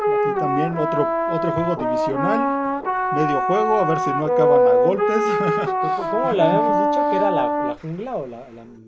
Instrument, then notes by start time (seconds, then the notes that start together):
trombone
0.00 G#4
0.35 F#4
0.72 E4
1.79 D#4
2.12 C#4
2.85 F#4
4.24 B3
4.97 G#4
5.66 F#4
6.00 E4
6.35 D4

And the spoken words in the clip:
Aquí también otro, otro juego divisional medio juego, a ver si no acaban a golpes. ¿Cómo le habíamos dicho que era la, la jungla o la, la,